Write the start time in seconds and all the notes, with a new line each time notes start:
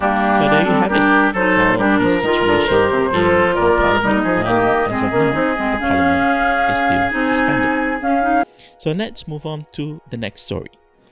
0.00 G3 A#3 D4 G4
0.64 C4 A4
0.87 D4 G4 A#4
1.33 F#3 D#4 A4 C5
1.77 G3 D4 G4 A#4
1.98 F3 A#4
2.22 D#3 F4
2.46 D3
2.66 D#3 G4 C5
2.89 C3
3.11 F3 F4 A4
3.54 A#3 A#4 D5
3.78 G#3
4.02 G3 D#4 D#5
4.23 F3 G#4
4.43 D#3 A#3 G4
4.89 G#3 C4 G#4
5.10 A#3 C#4
5.32 C4 D#4
5.56 G#3 C4
5.78 C#4 F5
7.09 C4 D#4 G#5
8.01 C#4 F5
8.22 D#4